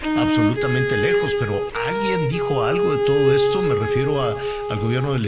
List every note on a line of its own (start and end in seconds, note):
0.02 0.55 D#4
0.55 1.70 G#4
1.73 2.31 A#4
2.31 5.18 G#4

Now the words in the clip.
absolutamente lejos, pero ¿alguien dijo algo de todo esto? Me refiero a, al gobierno del